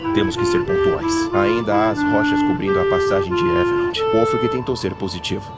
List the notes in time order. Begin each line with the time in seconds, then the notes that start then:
0.00 E4
0.34 F4
0.65 G4
0.98 E4
1.29 F4
1.69 E4
1.93 D4
2.64 G4
3.27 F4
3.94 A4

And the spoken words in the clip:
Temos que ser pontuais. Ainda há as rochas cobrindo a passagem de Everond. Wolfric tentou ser positivo.